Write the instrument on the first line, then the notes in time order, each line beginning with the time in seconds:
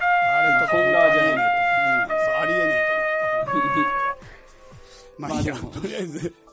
trumpet
0.00 F5
0.67 D#5
1.36 F5
2.09 D#5
3.46 C#5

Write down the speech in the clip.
あれとかまあ本本当ありえねえと思った。うんそう、ありえねえと思った、本当に あれは。まあいいや、とりあえず。